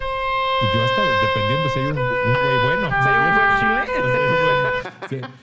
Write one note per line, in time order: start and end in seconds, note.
0.00 1.94 C5
1.95 2.89 B4
2.89 3.86 G4
3.86 4.83 B4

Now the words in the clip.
Yo hasta, dependiendo si hay un, un güey bueno. Si hay un bien. buen chile. Si hay un buen- sí.